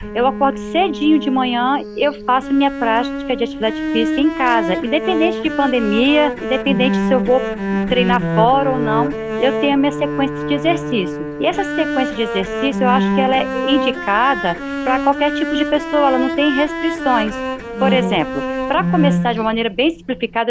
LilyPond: \new Staff \with { instrumentName = "cello" } { \time 4/4 \tempo 4 = 99 gis1 | cis'2 dis'4 e'4 | a4 d'8 cis'8 b8 a8 g4 | a8 g8 fis8 e8 d4 a4 |
d2. d'4 | ais8 a8 g4 c'4 f'4 | cis'4 d'4 e'4 f'8 e'8 | d'8 c'8 ais4 c'4 f4 | }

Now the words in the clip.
eu acordo cedinho de manhã, eu faço minha prática de atividade física em casa, independente de pandemia, independente hum. se eu vou treinar fora ou não, eu tenho a minha sequência de exercícios. E essa sequência de exercício, eu acho que ela é indicada para qualquer tipo de pessoa, ela não tem restrições. Por uhum. exemplo, para começar de uma maneira bem simplificada,